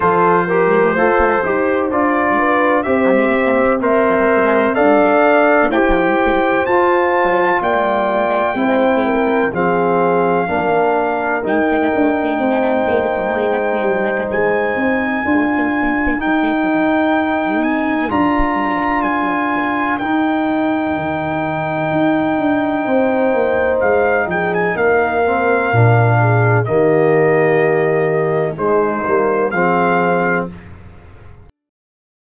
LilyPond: <<
  \new Staff \with { instrumentName = "trumpet" } { \time 4/4 \tempo 4 = 63 c''2 d''4 e''4 | c''4 f''4 g''4 a''4 | g''2 f''2 | g''2. gis''4~ |
gis''4 g''4. gis''8 ais''4 | gis''4 g''2.~ | g''4 f''8 g''16 gis''16 f''2 | dis''2 c''4 f''4 | }
  \new Staff \with { instrumentName = "horn" } { \time 4/4 a'8 ais'8 c''4. b'8 c''4 | e''4 d''4 c''2 | d''4 c''8 ais'8 gis'4 ais'4~ | ais'4 c''2. |
ais'1~ | ais'1 | c''4. gis'8 ais'4. gis'8 | g'2 dis'4 gis'4 | }
  \new Staff \with { instrumentName = "trombone" } { \time 4/4 f'8 g'8 a'8 g'8 f'4 g'4 | ais'4 a'4 g'4 f'4~ | f'4 e'4 c'4 d'4 | dis'1 |
f'4 dis'2 f'4~ | f'4 dis'2.~ | dis'2~ dis'8 c'8 d'4 | ais2 gis8 ais8 c'4 | }
  \new Staff \with { instrumentName = "tuba" } { \time 4/4 f4 f'8 dis'8 d'4 c'4~ | c'4 d'4 e'4 f'4 | ais4 c'4 f4 ais4 | dis'8 d'8 c'8 ais8 gis8 g8 gis8 c'8 |
d'4 dis'2 d'4~ | d'4 dis'4 dis4 dis'8 d'8 | c'8 ais8 gis8 f8 ais4 ais,4 | dis2 gis8 g8 f4 | }
>>